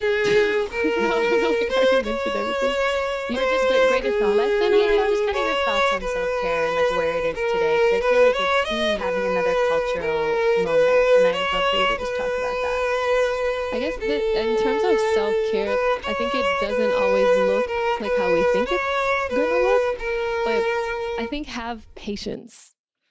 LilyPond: \new Staff \with { instrumentName = "violin" } { \time 4/4 \tempo 4 = 90 gis'4 ais'4. c''8 cis''4~ | cis''4 c''4 gis'2 | cis''4 b'2 ais'4 | b'8 cis''8 dis''8 b'4. ais'4 |
b'4 cis''4 b'2~ | b'4 a'2~ a'8 b'8 | cis''4 b'4. ais'8 b'4 | cis''4 b'4 ais'2 | }